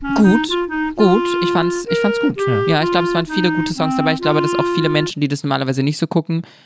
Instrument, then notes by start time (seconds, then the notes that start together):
clarinet
0.01 C#4
0.22 D#4
0.48 F4
0.68 D#4
0.96 F4
1.85 A#4
2.35 G4
2.78 F4
3.25 D#4
3.74 C4
4.19 F4